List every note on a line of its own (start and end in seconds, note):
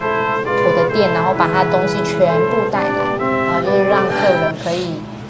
0.00 0.44 A3
0.00 0.42 E4
0.00 0.46 A4
0.00 0.45 C5
0.44 0.90 G#3
0.44 0.91 F4
0.44 0.92 B4
0.44 0.88 D5
0.88 1.35 A3
0.88 2.72 E4
0.88 1.35 A4
0.88 1.34 C5
1.35 2.26 E3
1.35 2.26 G#4
1.35 2.26 B4
2.27 2.48 A3
2.27 2.73 A4
2.27 2.73 C5
2.48 2.71 B3
2.71 2.94 C4
2.71 3.17 D4
2.71 4.51 G4
2.71 3.19 D5
2.94 3.17 B3
3.19 3.62 C4
3.19 3.65 C4
3.19 3.64 E5
3.62 3.87 G3
3.62 3.85 B3
3.62 4.09 D5
3.85 4.09 A3
3.85 4.08 C4
4.09 4.31 B3
4.09 4.31 D4
4.09 4.51 G5
4.31 4.51 C#4
4.31 4.51 E4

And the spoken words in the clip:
我的店，然后把她东西全部带来。然后就是让客人可以